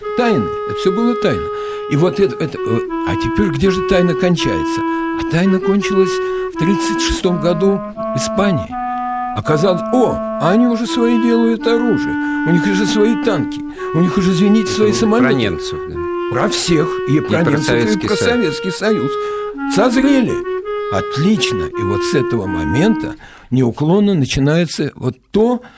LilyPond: \new Staff \with { instrumentName = "clarinet" } { \time 4/4 \tempo 4 = 83 gis'2.~ gis'8 fis'8 | e'4 fis'4 e'4. fis'16 g'16 | fis'4 e'4 gis4 a4 | b4 a2 e'4 |
d'2. fis'4~ | fis'2 f'4 fis'4 | dis'4 ais'4 gis'4 cis'8 dis'8 | f'16 fis'16 gis'4 fis'8 f'4 dis'4 | }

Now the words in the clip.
Тайны. Это все было тайно. И вот это, это... А теперь где же тайна кончается? А тайна кончилась в 1936 году в Испании. Оказалось, о, они уже свои делают оружие, у них уже свои танки, у них уже, извините, свои самолеты. Про немцев, да. Про всех, и про и немцев, про и про Советский Союз. Созрели. Отлично. И вот с этого момента неуклонно начинается вот то,